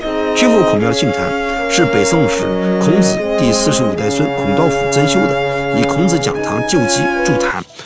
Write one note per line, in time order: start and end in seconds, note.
0.00 0.78 C4
0.00 0.79 D#4
0.00 1.58 G#4
0.00 0.79 D#5
0.78 1.57 C#4
0.78 3.16 C#4
0.78 2.37 F5
1.57 2.36 A#3
1.57 3.16 A#4
2.38 3.17 F#3
2.38 3.96 D#5
3.16 3.95 G#3
3.16 3.96 C4
3.16 6.71 G#4
3.95 6.71 C#3
3.95 6.33 C#4
3.95 6.33 F5
6.33 6.73 D#4
6.33 7.51 G#5
6.71 7.50 C#4
6.71 7.51 F4
6.71 7.12 C#5
7.15 7.51 B4